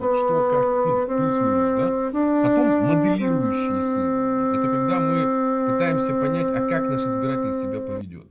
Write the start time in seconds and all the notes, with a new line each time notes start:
0.00 B3
1.07 C4
2.12 D4
3.19 C4